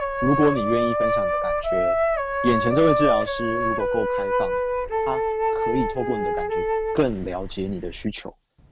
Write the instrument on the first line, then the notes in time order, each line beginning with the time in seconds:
flute
0.00 C#5
0.54 D5
1.63 E5
2.16 C#5
2.70 D5
3.25 C#5
3.78 B4
4.89 A4
5.94 G#4
6.48 A4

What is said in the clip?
如果你愿意分享你的感觉，眼前这位治疗师如果够开放，他可以透过你的感觉更了解你的需求，